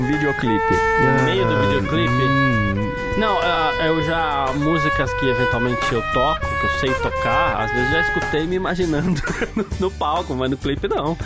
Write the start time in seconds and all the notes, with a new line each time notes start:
0.00 G#4
0.44 A4
1.36 B4
1.83 C#5
2.75 B4
4.60 C#5
5.05 B4
5.69 C#5
5.94 D#5
6.40 C#5
6.87 C5
6.98 A#4
7.10 C5
7.57 G#4